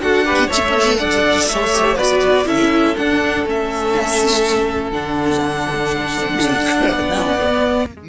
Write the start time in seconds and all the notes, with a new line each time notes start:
0.00 D4 F#4 A4 F#5
0.24 G4 B4
0.46 A3 A4 C#5 E5
0.96 D4 D5 F#5
1.48 A3 C#5 E5
1.72 G4
1.96 B3 F#4 B4 D5
2.45 C#4 E4 A4 E5
2.96 D4 F#5
3.45 A3 C#4 E5
4.91 D3 D4 F#5
6.41 D4
6.88 B3 D5
7.13 C#4
7.37 B3